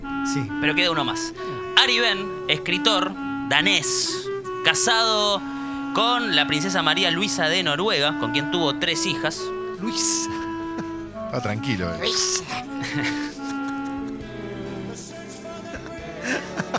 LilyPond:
\new Staff \with { instrumentName = "clarinet" } { \time 4/4 \tempo 4 = 135 cis'4 d'4 e'4 fis'4~ | fis'2 d'4 cis'4 | d'8 fis'8 e'16 fis'16 g'8 fis'2 | cis'1~ |
cis'2 d'2 | e'4 fis'4 e'2~ | e'4 a8 b8 cis'8 a8 fis'4 | b8 cis'8 d'4 cis'2 | }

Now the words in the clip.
Sí. Pero queda uno más. Ari Ben, escritor danés, casado con la princesa María Luisa de Noruega, con quien tuvo tres hijas. Luis. Está tranquilo. eh.